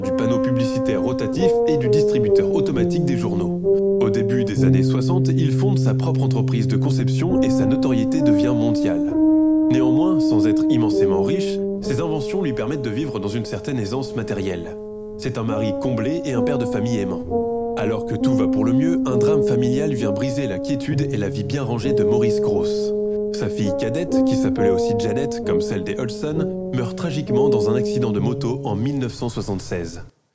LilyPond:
\new Staff \with { instrumentName = "tuba" } { \time 4/4 \tempo 4 = 66 c'4. ais8 gis8 g8 f4 | g4 c2. | c'4 d'4 dis'2 | g4 gis2.~ |
gis4 cis'4 b4 ais4 | c'4 gis4 cis'4 cis4 | gis2 cis'8 c'8 ais4 | gis4 fis4 gis4 cis4 | }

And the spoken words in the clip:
du panneau publicitaire rotatif et du distributeur automatique des journaux. Au début des années 60, il fonde sa propre entreprise de conception et sa notoriété devient mondiale. Néanmoins, sans être immensément riche, ses inventions lui permettent de vivre dans une certaine aisance matérielle. C'est un mari comblé et un père de famille aimant. Alors que tout va pour le mieux, un drame familial vient briser la quiétude et la vie bien rangée de Maurice Gross. Sa fille cadette, qui s'appelait aussi Janet, comme celle des Hudson, meurt tragiquement dans un accident de moto en 1976.